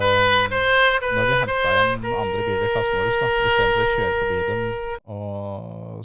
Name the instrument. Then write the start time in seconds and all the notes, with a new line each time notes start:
oboe
0.00 B4
0.50 C5
1.01 B4
1.47 C5
2.02 A#4